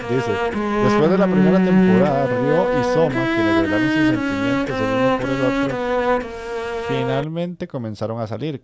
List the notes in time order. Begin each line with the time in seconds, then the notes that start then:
0.00 A#3
0.53 G#3
1.03 F#3
2.06 B3
3.13 E4
3.64 D#4
4.14 C#4
4.69 C4
5.22 C#4
5.70 B3
6.21 A#3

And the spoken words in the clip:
Dice, después de la primera temporada, Ryo y Soma, quienes revelaron sus sentimientos el uno por el otro, finalmente comenzaron a salir.